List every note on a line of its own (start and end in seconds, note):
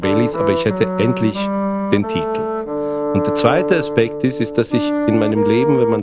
0.01 0.32 D3
0.32 0.65 E3
0.68 1.33 F#3
1.33 2.00 G3
2.01 2.65 A3
2.65 4.65 D3
4.69 5.34 D4
5.34 5.99 A#3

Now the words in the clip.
Baileys, aber ich hätte endlich den Titel. Und der zweite Aspekt ist, ist, dass ich in meinem Leben, wenn man